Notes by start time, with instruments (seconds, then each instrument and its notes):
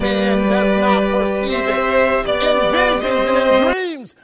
0.00 cello G3, viola G4, violin B4 D5
1.47 cello C4, violin C5 E5
2.25 cello B3, violin D5
2.99 cello C4, violin C5 D#5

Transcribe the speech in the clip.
man does not perceive it. In visions and in dreams